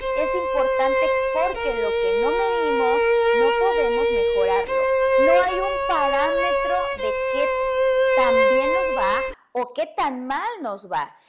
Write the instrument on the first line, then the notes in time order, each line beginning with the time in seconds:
violin
0.00 C5
1.54 A#4
4.67 C5
5.47 C#5
6.97 C5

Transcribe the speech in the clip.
Es importante porque lo que no medimos no podemos mejorarlo. No hay un parámetro de qué tan bien nos va o qué tan mal nos va.